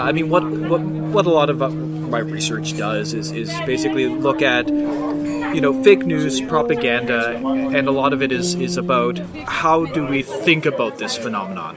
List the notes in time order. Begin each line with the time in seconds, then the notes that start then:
0.00 D#3
3.69 D#4
4.63 D4
5.54 C4
6.48 A#3
7.40 C4
8.33 F3